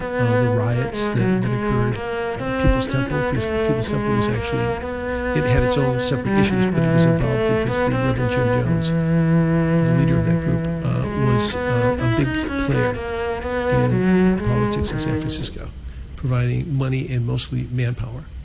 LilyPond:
\new Staff \with { instrumentName = "cello" } { \time 4/4 \tempo 4 = 125 b4. ais8 gis8 fis8 gis4 | ais4 c'4 cis'8 b8 a4 | gis4 ais4 b2~ | b4 g8 fis8 e4 a4 |
b8 c'8 b4 e2~ | e2. gis4 | b4 e'8 dis'8 cis'8 b8 ais4 | b4 fis4 gis4 dis4 | }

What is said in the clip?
uh, the riots that, that occurred. Uh, People's Temple, People's Temple was actually, it had its own separate issues, but it was involved because the Reverend Jim Jones, the leader of that group, uh, was uh, a big player in politics in San Francisco, providing money and mostly manpower,